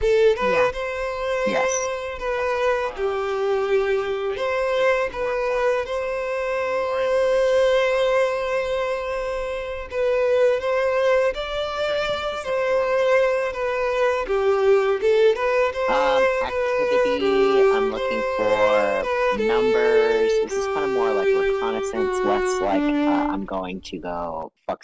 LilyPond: \new Staff \with { instrumentName = "violin" } { \time 4/4 \tempo 4 = 82 a'8 b'8 c''2 b'4 | g'2 c''4 b'4 | c''1~ | c''4. b'4 c''4 d''8~ |
d''4 c''4. b'4 g'8~ | g'8 a'8 b'8 c''4 b'4 g'8~ | g'8 c''4. b'8 a'4. | g'2 fis'4 d'4 | }